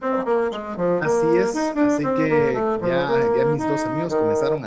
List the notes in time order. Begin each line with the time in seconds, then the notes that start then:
0.01 C4
0.25 A#3
0.51 G#3
0.77 F3
1.02 A#3
1.53 D#4
1.74 D4
2.03 C4
2.29 A#3
2.53 A3
2.80 F3
3.06 A#3
3.57 D#4
4.08 D#3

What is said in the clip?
trabajamos. Así es, así que ya, ya mis dos amigos comenzaron